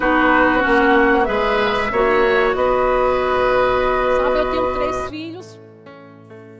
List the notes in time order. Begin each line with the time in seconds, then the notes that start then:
0.00 B3 D#4 F#4 B4
0.60 C#4 F#5
0.66 A#3
1.24 G#3 G#4 B4 E5
1.91 A#3 F#4 C#5
2.54 B3 B4 D#5